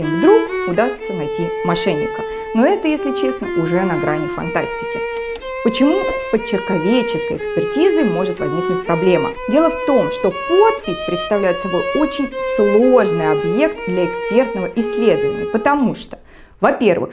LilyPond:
\new Staff \with { instrumentName = "violin" } { \time 4/4 \tempo 4 = 122 e'4 fis'8 gis'8 a'2~ | a'2 g'4 f'4~ | f'4 ais'2 c''4~ | c''4 ais'2 gis'4~ |
gis'4 fis'4 ais'4 b'4~ | b'4 cis''4 dis''4 cis''4~ | cis''4 c''4 gis'2 | ais'2 gis'2 | }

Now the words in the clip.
им вдруг удастся найти мошенника. Но это, если честно, уже на грани фантастики. Почему с подчерковеческой экспертизой может возникнуть проблема? Дело в том, что подпись представляет собой очень сложный объект для экспертного исследования, потому что во-первых,